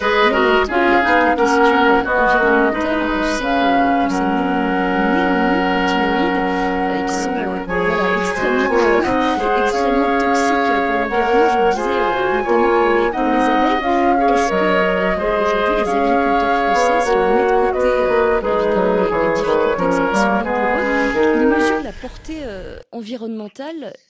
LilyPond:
<<
  \new Staff \with { instrumentName = "flute" } { \time 4/4 \tempo 4 = 88 dis''4 f''4 fis''4 dis''4~ | dis''4 f''4 fis''2~ | fis''2.~ fis''16 gis''8.~ | gis''4~ gis''16 fis''4 f''4.~ f''16~ |
f''16 fis''4 gis''2 fis''8.~ | fis''16 f''4 dis''2 f''8.~ | f''4 fis''4 dis''4 b'4 | cis''2 b'4 ais'4 | }
  \new Staff \with { instrumentName = "oboe" } { \time 4/4 b'8 ais'8 gis'4 ais'4 fis'4 | b'2 ais'2~ | ais'2.~ ais'16 cis''8.~ | cis''16 c''8 cis''8 dis''8 c''8 cis''4.~ cis''16~ |
cis''4~ cis''16 c''4 cis''4 dis''8.~ | dis''8. cis''4. c''4 cis''8.~ | cis''2 b'4 dis'4 | gis'8 b'8 ais'4 gis'4. g'8 | }
  \new Staff \with { instrumentName = "clarinet" } { \time 4/4 gis'8 fis'8 f'8 dis'8 cis'4 b8 cis'8 | dis'4 cis'2.~ | cis'2.~ cis'16 gis'8.~ | gis'16 fis'8 f'8 dis'8 gis'2~ gis'16~ |
gis'16 ais'4 gis'8 fis'8 f'4 dis'8.~ | dis'16 f'8 gis'8 ais'4 gis'4.~ gis'16~ | gis'4 fis'2 gis'4~ | gis'4 cis'8 ais8 b8 cis'8 dis'4 | }
  \new Staff \with { instrumentName = "bassoon" } { \time 4/4 gis4 cis'8 b8 ais4 b8 ais8 | gis4 cis4 fis2~ | fis2.~ fis16 f8 fis16~ | fis16 gis8 ais8 c'8 gis8 cis'4.~ cis'16~ |
cis'16 ais4 f'4 ais4 c'8.~ | c'16 cis'4 fis4 gis4 cis'8.~ | cis'8 b8 ais4 b8 ais8 gis8 fis8 | e8 dis8 f8 g8 gis4 dis4 | }
>>